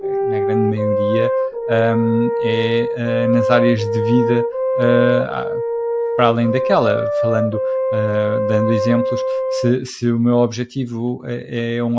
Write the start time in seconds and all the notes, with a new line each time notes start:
0.00 G4
0.76 C5
1.52 A#4
3.03 C5
3.77 A#4
4.51 C5
5.27 A#4
6.40 C5
6.77 D5
7.52 C5